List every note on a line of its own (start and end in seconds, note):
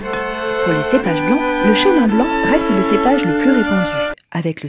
0.00 1.03 A3
0.00 1.02 A4
0.00 1.04 C5
0.00 1.04 F#5
1.02 2.09 B3
1.02 2.06 D4
1.02 2.07 B4
1.02 2.07 G5
2.07 3.10 C#4
2.07 3.10 E4
2.07 3.63 A4
2.07 2.58 A5
2.58 3.10 E5
3.10 4.14 D4
3.10 4.14 F5
3.65 4.14 D5